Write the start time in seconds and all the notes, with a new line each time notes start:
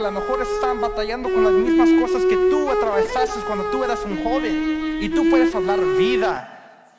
0.00 G#4
1.24 F#4
1.65 E4
2.05 F#4
2.66 G#4
2.92 A4
3.09 B4
3.17 A4
3.28 G#4
4.10 D#4
5.11 E4
5.51 F#4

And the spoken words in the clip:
lo mejor están batallando con las mismas cosas que tú atravesaste cuando tú eras un joven. Y tú puedes hablar vida